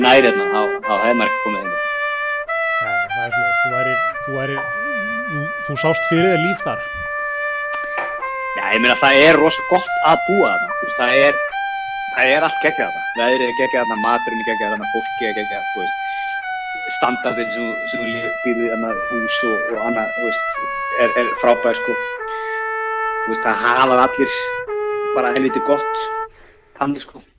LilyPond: \new Staff \with { instrumentName = "trumpet" } { \time 4/4 \tempo 4 = 73 g'4 c''4 d''4 e''8 f''16 g''16 | f''8 e''8 d''2 e''8 f''8 | d''2 c''2 | f''4 d''4 g''2 |
ais''4 a''4 g''2 | fis''4 e''2 d''4 | e''4 cis''4 b'4 a'4~ | a'4 b'4 gis'4 a'4 | }